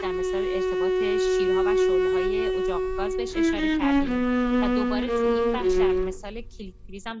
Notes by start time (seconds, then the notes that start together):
0.00 F#4
3.34 E4
3.56 D#4
3.80 C#4
4.06 B3
5.07 A#3
5.60 F#3